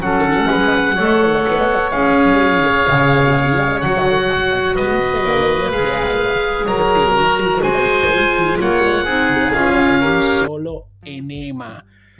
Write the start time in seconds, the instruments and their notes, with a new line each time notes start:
0.00 double bass F#3, clarinet C#4, oboe A4 F#5
0.49 double bass G#3, oboe B4
0.95 double bass A3, clarinet A4, oboe C#5
1.47 double bass B3
1.91 double bass C#4, clarinet G#4, oboe F5
2.88 double bass C#3
3.80 double bass F#3, clarinet F#4, oboe F#5
4.74 double bass B3, oboe B4 D#5
5.24 double bass A#3
5.71 double bass G#3, clarinet G#4, oboe F5
6.65 double bass F#3, oboe A#4 A#5
7.14 clarinet F#4
7.62 double bass G#3, oboe C5 G#5
8.13 clarinet F4
8.59 double bass A#3, oboe C#5 F#5
9.04 double bass C4, clarinet D#4, oboe G#4
9.52 double bass C#4, clarinet F4, oboe F5
10.00 clarinet G4, oboe A#4